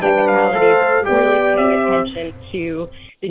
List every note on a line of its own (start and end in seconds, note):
0.00 0.52 G3
0.00 0.52 D4
0.00 0.53 B4
0.00 0.27 G5
0.27 1.05 F5
0.52 1.03 A3
0.52 1.03 A4
0.52 1.05 C5
1.03 1.58 B3
1.03 2.07 G4
1.03 1.82 D5
1.03 1.57 G5
1.57 2.09 C4
1.57 2.08 E5
1.82 2.08 C5